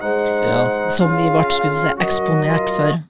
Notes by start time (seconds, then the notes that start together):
0.00 G#3 D#4 C5 F#5
0.99 C#4 F4 G#4 F5
1.96 F#3 F#4 A#4 D#5
2.47 F4